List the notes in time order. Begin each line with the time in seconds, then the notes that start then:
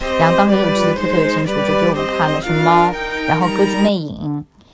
0.00 C4 G4 C5 D#5
0.47 G3 B4 D5
0.75 F4
0.94 G#3 D#4 C5
1.45 G3 G4 B4 D5
1.93 C4 C5 D#5
2.41 D4 F4 A#4 F5
2.92 D#4 G5
3.41 G3 A#5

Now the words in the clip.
然后当时就记得特特别清楚，就给我们看的是猫，然后歌剧魅影，